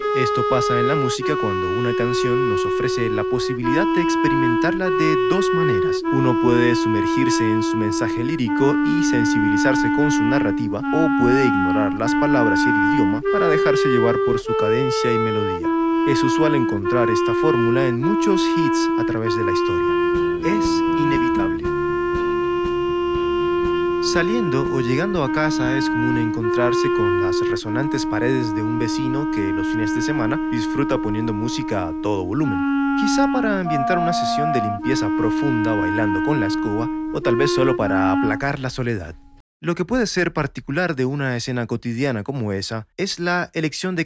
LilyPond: \new Staff \with { instrumentName = "clarinet" } { \time 4/4 \tempo 4 = 50 gis'4 fis'2 e'4 | fis'4 e'2 d'4~ | d'4 cis'4 d'4 g'4 | a'4 e'4 f'4 e'4 |
f'4 e'4 f'2~ | f'4 dis'4 f'4 dis'4~ | dis'2. cis'4 | ais4 dis'2 f'8 cis'8 | }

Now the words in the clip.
Esto pasa en la música cuando una canción nos ofrece la posibilidad de experimentarla de dos maneras. Uno puede sumergirse en su mensaje lírico y sensibilizarse con su narrativa, o puede ignorar las palabras y el idioma para dejarse llevar por su cadencia y melodía. Es usual encontrar esta fórmula en muchos hits a través de la historia. Es inevitable. Saliendo o llegando a casa es común encontrarse con las resonantes paredes de un vecino que los fines de semana disfruta poniendo música a todo volumen. Quizá para ambientar una sesión de limpieza profunda bailando con la escoba, o tal vez solo para aplacar la soledad. Lo que puede ser particular de una escena cotidiana como esa es la elección de